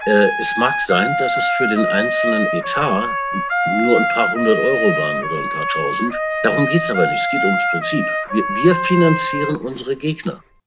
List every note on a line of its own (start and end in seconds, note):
0.00 0.87 G#5
0.89 1.75 F5
1.75 2.62 D#5
2.62 3.49 C#5
3.49 4.35 F5
4.35 5.22 D#5
5.22 6.09 C#5
6.10 6.94 D#5
6.94 7.81 F5
7.81 8.24 D#5
8.28 8.70 C#5
8.70 9.57 C5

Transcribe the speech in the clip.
Äh, es mag sein, dass es für den einzelnen Etat nur ein paar hundert Euro waren oder ein paar tausend. Darum geht's aber nicht. Es geht ums Prinzip. Wir, wir finanzieren unsere Gegner.